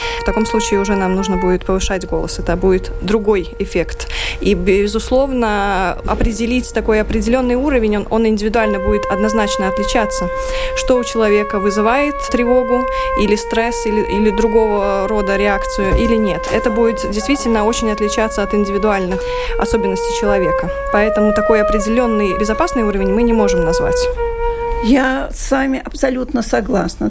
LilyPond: \new Staff \with { instrumentName = "flute" } { \time 4/4 \tempo 4 = 77 ais'4. a'8 ais'2~ | ais'1~ | ais'2. c''4~ | c''2 cis''2 |
c''4 ais'2 c''4~ | c''2 cis''2~ | cis''8 b'8 ais'4 c''8 cis''8 dis''4 | cis''4. b'16 ais'16 b'4 ais'4 | }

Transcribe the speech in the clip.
В таком случае уже нам нужно будет повышать голос. Это будет другой эффект. И, безусловно, определить такой определенный уровень, он, он индивидуально будет однозначно отличаться. Что у человека вызывает тревогу или стресс, или, или другого рода реакцию, или нет. Это будет действительно очень отличаться от индивидуальных особенностей человека. Поэтому такой определенный безопасный уровень мы не можем назвать. Я с вами абсолютно согласна.